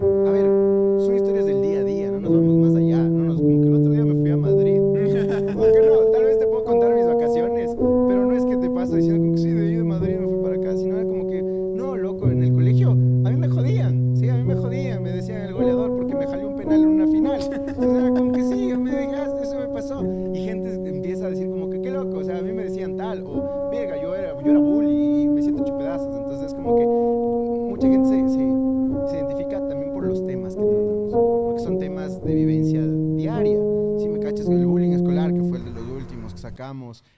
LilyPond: \new Staff \with { instrumentName = "tuba" } { \time 4/4 \tempo 4 = 54 g2 e4 d4 | g4 a4 ais4 b4 | e4 fis2 b,4~ | b,4 fis4 b8 cis'8 dis'8 cis'8 |
b4 cis'4 fis2~ | fis4 cis'4 d'4 cis'4 | ais4 c'4 cis'4 fis8 gis8 | ais8 fis8 dis4 gis4 f4 | }